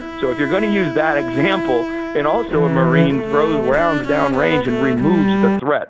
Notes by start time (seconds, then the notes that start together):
0.00 E4
2.54 E3
3.10 A3
3.77 D4
4.04 C#4
4.34 B3
4.66 A3
5.00 G3